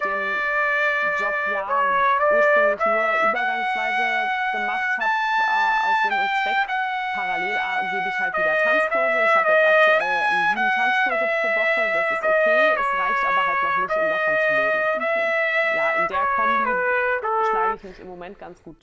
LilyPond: \new Staff \with { instrumentName = "trumpet" } { \time 4/4 \tempo 4 = 108 d''2. cis''4 | d''4 e''4 fis''2~ | fis''4 a''2 g''4 | fis''2. dis''4 |
e''4 dis''4 gis''4 fis''4 | e''2 dis''4 cis''4~ | cis''4 dis''2 e''4~ | e''4 cis''4 b'4 a'4 | }